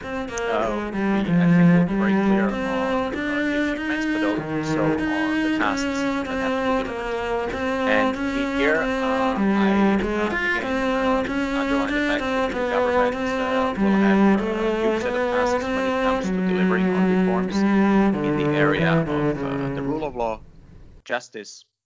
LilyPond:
\new Staff \with { instrumentName = "cello" } { \time 4/4 \tempo 4 = 96 c'8 ais8 gis8 g8 f4 g4 | c'4 d'4 dis'4 dis4 | dis'4 cis'4 c'4 ais4 | c'4 cis'4 c'4 g4 |
gis8 f'8 c'4 cis'4 d'8 c'8 | b4 c'4 g4 a4 | b4 c'4 fis2 | g4 d4 e8 d8 cis4 | }